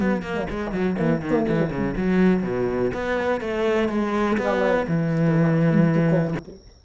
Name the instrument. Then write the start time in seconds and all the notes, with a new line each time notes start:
cello
0.00 B3
0.22 A#3
0.50 G#3
0.71 F#3
0.98 E3
1.21 D#3
1.48 E3
1.70 C#3
1.96 F#3
2.43 B2
2.93 B3
3.40 A3
3.88 G#3
4.37 B3
4.87 E3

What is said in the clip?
んなんか本当にうんなんか満腹がない人がうん。どこまで、